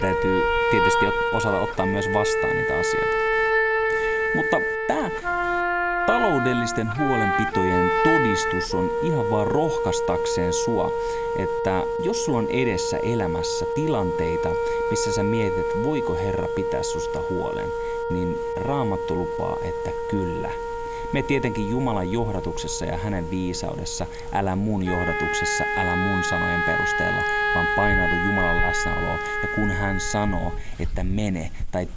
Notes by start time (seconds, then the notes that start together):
0.00 A#4
1.76 A4
5.21 F4
6.95 G4
7.52 A4
8.70 A#4
24.84 G#4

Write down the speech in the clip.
täytyy tietysti osata ottaa myös vastaan niitä asioita. Mutta tämä taloudellisten huolenpitojen todistus on ihan vaan rohkastakseen sua, että jos sulla on edessä elämässä tilanteita, missä sä mietit, voiko Herra pitää susta huolen, niin raamattu lupaa, että kyllä. Me tietenkin Jumalan johdatuksessa ja hänen viisaudessa, älä mun johdatuksessa, älä mun sanojen perusteella, vaan painaudu Jumalan läsnäoloon. Ja kun hän sanoo, että mene tai